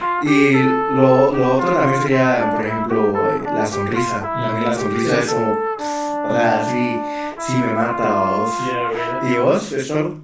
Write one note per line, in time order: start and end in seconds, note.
0.00 0.25 F4
0.26 0.52 G4
0.52 1.31 A4
1.33 1.59 G4
1.59 2.11 F4
2.11 2.37 C4
2.38 2.65 D4
2.65 2.89 E4
2.89 3.14 G4
3.14 3.40 A4
3.44 3.70 D4
3.71 3.94 G4
3.94 4.21 F4
4.22 4.75 E4
4.76 5.27 G4
5.27 5.78 A4
5.78 7.36 D4
7.36 7.88 E4
7.88 8.94 F4
8.95 9.48 E4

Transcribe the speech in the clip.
y lo, lo otro también sería, por ejemplo, eh, la sonrisa. También la sonrisa es como, pff, o sea, sí, sí me mata, vos. Sí, abuelo. ¿Y vos, Héctor?